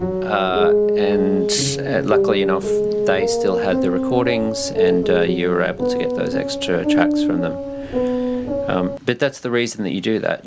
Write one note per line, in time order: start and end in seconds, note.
0.00 0.50 F#3
0.54 1.57 G#3
1.57 2.09 C#3
2.09 2.62 G3
2.62 3.15 G#3
3.17 3.69 A#3
3.70 4.22 C4
4.22 4.74 C#4
4.74 5.01 A3
5.02 5.25 G#3
5.25 5.78 F#3
5.79 6.32 B3
6.32 6.84 C#4
6.84 7.36 D4
7.36 7.88 C#4
7.92 8.45 B3
8.46 8.97 C#4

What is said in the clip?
Uh, and uh, luckily enough, they still had the recordings, and uh, you were able to get those extra tracks from them. Um, but that's the reason that you do that.